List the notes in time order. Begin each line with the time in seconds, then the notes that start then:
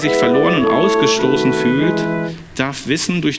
0.00 G#3 B3 E4 E5
0.32 D5
0.58 A3 C#5
1.15 D#3 F#4 B4
1.75 E3 G#3 E4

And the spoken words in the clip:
sich verloren und ausgestoßen fühlt, darf wissen durch